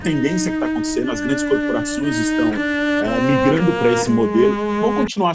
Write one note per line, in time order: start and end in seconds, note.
0.01 1.03 D#4
1.03 2.03 D4
2.03 2.54 D#4
2.56 3.05 D4
3.05 3.56 C4
3.57 4.05 A#3
4.05 5.07 G#3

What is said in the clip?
tendência que está acontecendo. As grandes corporações estão é, migrando para esse modelo. Vão continuar